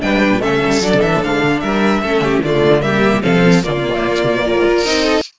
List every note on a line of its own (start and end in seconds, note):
0.00 0.39 G3
0.00 0.40 D4
0.00 0.41 B4
0.00 0.41 G5
0.39 0.59 A3
0.39 0.81 C#4
0.39 1.61 A4
0.39 0.82 E5
0.65 0.80 G3
0.80 1.00 F#3
0.80 2.03 D4
0.80 1.01 D5
1.01 1.22 E3
1.01 1.21 E5
1.22 1.62 D3
1.22 1.59 F5
1.59 2.01 G3
1.59 2.01 A#4
1.59 2.40 E5
2.01 2.42 A3
2.01 2.44 C#4
2.01 2.22 A4
2.22 2.43 G4
2.43 2.81 D3
2.43 2.81 A3
2.43 2.83 F4
2.43 2.81 D5
2.81 3.22 G3
2.81 3.21 A#3
2.81 3.23 G4
2.81 3.21 E5
3.22 3.64 F3
3.22 3.62 C4
3.22 3.63 A4
3.22 3.62 F5
3.62 4.43 A#3
3.62 4.85 A#3
3.62 4.44 F4
3.62 4.84 D5
4.46 4.84 F4
4.46 5.04 A#4
4.84 5.21 C4
4.84 5.21 D#4
4.84 5.21 D#5
5.04 5.21 A4